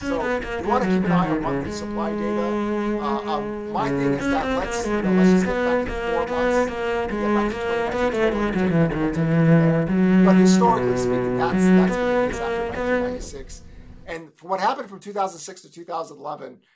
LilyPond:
\new Staff \with { instrumentName = "cello" } { \time 4/4 \tempo 4 = 146 cis'8 b8 ais8 gis8 fis8 f8 dis8 cis8 | gis1~ | gis4~ gis16 cis4 cis'8 c'8 ais8 gis16~ | gis16 fis4 b4 ais4 b8.~ |
b16 ais4 gis4 ais4 b8 a16~ | a16 gis8 fis8 e8 dis8 e4.~ e16 | fis2 b,2 | fis4 b4 ais4 b4 | }